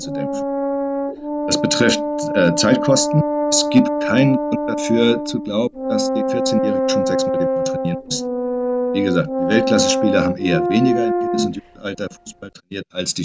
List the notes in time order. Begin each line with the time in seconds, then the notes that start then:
0.00 C#4
1.15 D4
5.73 C4
8.08 B3
9.23 C4
10.37 F4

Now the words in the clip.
zu dämpfen. Das betrifft äh, Zeitkosten. Es gibt keinen Grund dafür zu glauben, dass die 14-Jährigen schon sechsmal die Woche trainieren müssten. Wie gesagt, die Weltklasse-Spieler haben eher weniger im Kindes- und Jugendalter Fußball trainiert als die